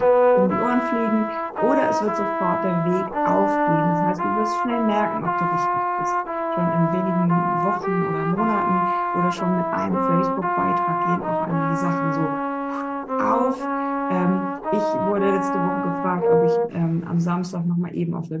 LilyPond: \new Staff \with { instrumentName = "trombone" } { \time 4/4 \tempo 4 = 115 b4 e'2 dis'4 | e'2 d'2 | f'4 e'4 f'2 | e'2 f'4 g'4 |
f'2 e'4 c'4 | f'4. dis'8 cis'2~ | cis'4 c'4 cis'2 | dis'4 cis'2 ais4 | }